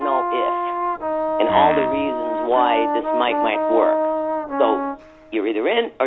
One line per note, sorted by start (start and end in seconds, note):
0.00 1.00 F4
1.00 2.50 D#4
2.54 3.02 D4
3.02 3.27 D#4
3.28 3.51 D4
3.51 4.47 D#4
4.47 4.97 C#4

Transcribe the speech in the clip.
know if, and all the mm. reasons why this might might work. So you're either in or